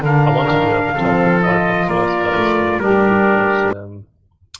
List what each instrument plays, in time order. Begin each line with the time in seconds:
0.00 double bass D3, saxophone D4, oboe A#4, trumpet F5
0.50 double bass D#3
0.94 double bass F3, saxophone C4, oboe A4
1.42 saxophone F4, trumpet D#5
1.86 double bass A#3, oboe A#4, trumpet D5
2.35 double bass A3
2.77 double bass G3, oboe D4, saxophone G4, trumpet A#4